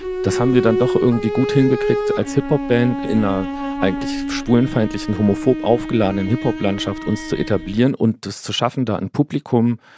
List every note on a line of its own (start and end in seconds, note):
0.00 1.11 F#4
1.11 2.22 G#4
2.23 4.45 C#4
4.46 7.79 D#4